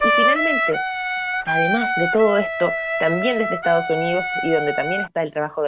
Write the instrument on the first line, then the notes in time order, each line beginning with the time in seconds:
trumpet
0.00 D5
0.35 E5
0.73 F#5
1.46 G5
1.79 F#5
2.18 E5
3.62 F#5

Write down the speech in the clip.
Y finalmente, además de todo esto, también desde Estados Unidos y donde también está el trabajo de